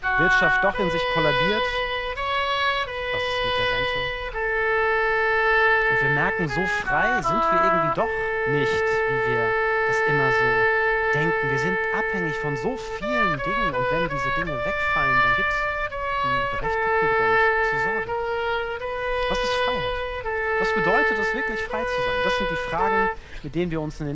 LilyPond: \new Staff \with { instrumentName = "oboe" } { \time 4/4 \tempo 4 = 83 fis'4 b'2 cis''4 | b'2 a'2~ | a'4 gis'8 fis'8 e'4 a'4~ | a'1~ |
a'2 d''8 cis''8 b'8 cis''8 | d''2 cis''4 a'4~ | a'4 ais'4 b'2 | a'2 b'4. a'8 | }